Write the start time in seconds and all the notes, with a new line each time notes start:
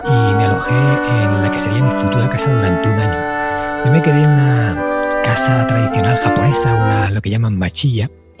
0.00 A#3 C#4 F#4 F#5
0.62 B3 D4 D5
1.19 F#3
1.78 G3 B4 E5
2.35 A3 C#4 A4
2.95 D3 D4 F#5
4.73 B3 G4 D5
5.33 C4 E5
5.89 A3 A4 F5
6.19 D4 F4
6.47 A#3 A#4 G5
6.78 C4 E4